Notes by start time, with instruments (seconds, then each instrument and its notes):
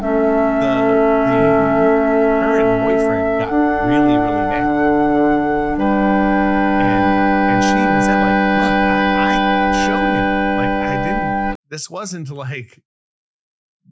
0.00 bassoon A3, clarinet C#4, oboe A4, flute E5
3.45 clarinet D4, bassoon D4, flute F#5
4.64 bassoon D3
5.76 bassoon G3, oboe B4, flute G5